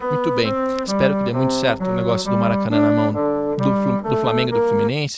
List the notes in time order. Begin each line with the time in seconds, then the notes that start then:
0.00 B3
0.43 C4
0.86 G3
1.32 C3
1.79 F#3
2.24 G3
2.69 D4
3.12 D3
3.58 G3
4.02 A3
4.50 A#3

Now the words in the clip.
Muito bem. Espero que dê muito certo o negócio do Maracanã na mão do, do Flamengo e do Fluminense.